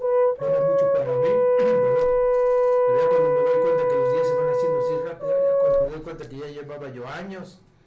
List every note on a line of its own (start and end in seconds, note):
0.00 0.34 B4
0.38 1.05 C#5
1.05 5.18 B4
5.19 5.88 C#5